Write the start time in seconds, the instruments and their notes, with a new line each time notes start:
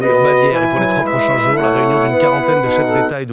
0.00 bassoon B3, horn F#4, saxophone B4, trumpet D#5
0.51 bassoon E3, horn E4, trumpet G#5
0.76 bassoon F#3
1.02 bassoon G#3, trumpet E5
1.57 bassoon A3, saxophone C#5, trumpet F#5
2.09 bassoon B3, saxophone B4
2.62 bassoon B2, horn D#4
2.85 saxophone A4